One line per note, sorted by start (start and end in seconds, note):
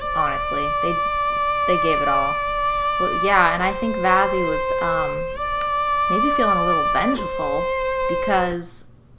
0.00 3.58 D5
3.59 5.36 C5
5.36 7.15 D5
7.16 8.51 C5